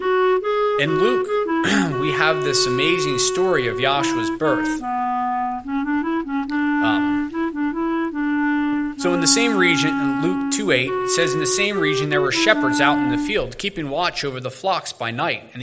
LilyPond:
\new Staff \with { instrumentName = "clarinet" } { \time 4/4 \tempo 4 = 144 fis'4 gis'4 fis'4 gis'8 e'8 | cis'8 fis'2.~ fis'8~ | fis'4. e'4 dis'4 b8~ | b4. cis'8 d'8 e'8 cis'8 d'8~ |
d'4. e'8 d'8 e'4 d'8~ | d'4. cis'2~ cis'8~ | cis'2 fis'2 | g'4 fis'8 e'8 d'2 | }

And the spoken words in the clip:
In Luke, we have this amazing story of Yahshua's birth. Um, so in the same region, in Luke 2 8, it says, In the same region there were shepherds out in the field, keeping watch over the flocks by night, and